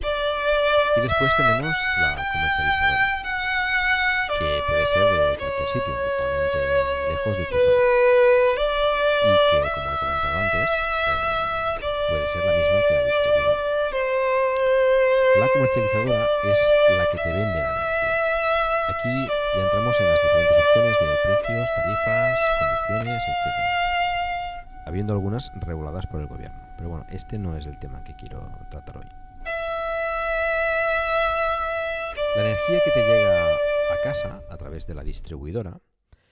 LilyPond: \new Staff \with { instrumentName = "violin" } { \time 4/4 \tempo 4 = 56 d''4 e''8 fis''8 g''4 fis''4 | d''4 cis''2 b'4 | d''4 e''2 d''4~ | d''4 c''2 d''4 |
e''2 d''2 | e''4. f''4. fis''4~ | fis''2.~ fis''8 e''8~ | e''2 d''2 | }